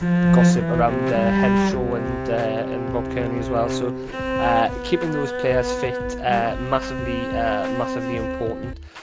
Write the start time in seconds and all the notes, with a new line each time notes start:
0.00 F3
0.60 E3
0.88 C3
1.13 G3
1.74 C3
4.12 C4
4.66 B3
6.27 G3
6.40 C4